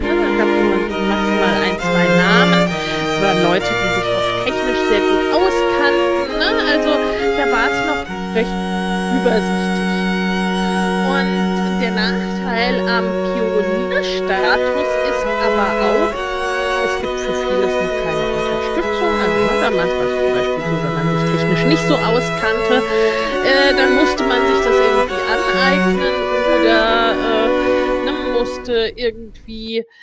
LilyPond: <<
  \new Staff \with { instrumentName = "violin" } { \time 4/4 \tempo 4 = 67 ais'4 dis''4 f''4 g''4 | f''8 dis''4. cis''4 dis''4 | f''4 fis''2.~ | fis''2 cis''2 |
dis''4 e''4 fis''4 dis''4~ | dis''4 e''4 dis''4 e''4~ | e''2 fis''4 e''4 | fis''4 d''4 b'2 | }
  \new Staff \with { instrumentName = "violin" } { \time 4/4 f'4 ais'4 c''8 d''8 dis''4 | d''4 ais'2 gis'4~ | gis'4 ais'2.~ | ais'1 |
b'2 cis''4 b'4~ | b'1~ | b'4 cis''4. b'8 ais'8 b'8 | cis''4 b'4 fis'2 | }
  \new Staff \with { instrumentName = "viola" } { \time 4/4 d'4 dis'4 gis'4 ais'4~ | ais'4 fis'4 f'4 dis'4 | cis'1~ | cis'2 fis'2~ |
fis'4 gis'4 fis'2~ | fis'4 gis'4 fis'4 gis'4~ | gis'4 a'4 fis'4 g'4 | fis'4. e'8 d'2 | }
  \new Staff \with { instrumentName = "cello" } { \time 4/4 gis4 g4 f4 dis4 | ais,4 dis'4 ais4 c'4 | cis'4 fis2.~ | fis1 |
b8 ais8 gis4 ais4 b4 | a4 gis4 b4 e4~ | e4 a4 d'4 cis'8 b8 | ais8 fis8 b2. | }
>>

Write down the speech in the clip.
Ne? Da gab es immer so maximal ein, zwei Namen. Es waren Leute, die sich oft technisch sehr gut auskannten. Ne? Also da war es noch recht übersichtlich. Und der Nachteil am Pionierstatus ist aber auch, es gibt für vieles noch keine Unterstützung. Also ne, damals war es zum Beispiel so, wenn man sich technisch nicht so auskannte, äh, dann musste man sich das irgendwie aneignen oder äh, ne, musste irgendwie